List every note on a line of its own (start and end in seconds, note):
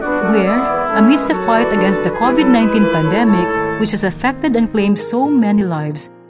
0.00 0.22 B3
0.00 0.22 D4
0.00 0.43 F#4
0.00 0.86 D5
0.22 0.43 A3
0.22 0.45 C#4
0.45 0.66 G#3
0.45 0.89 B3
0.45 1.30 E4
0.67 0.87 E3
0.87 1.08 A3
0.87 1.30 C#4
0.87 1.12 C#5
1.12 1.31 G#3
1.12 1.31 B4
1.30 1.52 F#3
1.30 2.16 F#4
1.30 2.12 A4
1.30 1.51 C#5
1.51 1.72 E3
1.51 1.72 D5
1.72 2.15 D3
1.72 3.01 B4
2.12 3.88 E4
2.12 2.34 G#4
2.20 2.39 E3
2.36 2.58 F#3
2.36 2.57 A4
2.58 2.80 G#3
2.58 3.22 B4
2.80 3.02 E3
3.01 3.90 A3
3.01 3.86 C#5
3.26 3.90 A4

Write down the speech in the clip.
where, amidst the fight against the COVID 19 pandemic, which has affected and claimed so many lives,